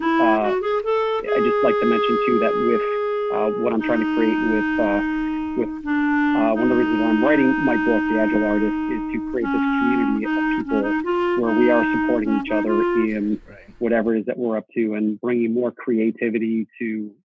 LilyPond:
\new Staff \with { instrumentName = "clarinet" } { \time 4/4 \tempo 4 = 147 e'4 fis'8 gis'8 a'4 gis'4~ | gis'1~ | gis'4~ gis'16 dis'2~ dis'8.~ | dis'2~ dis'16 d'4.~ d'16 |
dis'1~ | dis'2. cis'4~ | cis'4 dis'4 cis'8 dis'8 f'4 | dis'2 cis'8 dis'8 f'4 | }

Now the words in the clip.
uh, I just like to mention too that with uh, what I'm trying to create with uh, one of the reasons why I'm writing my book, The Agile Artist, is to create this community of people where we are supporting each other in right. whatever it is that we're up to and bringing more creativity to